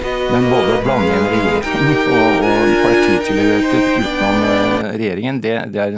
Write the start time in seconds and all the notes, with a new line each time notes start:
0.00 B3 F#4 B4 D#5
0.41 A#3
0.82 G#3 G#4 F5
1.62 D#4 G4 A#4 G5
2.42 D4 F4 G#5
3.20 D#4 G5
3.62 C5
4.01 B3 D4 D5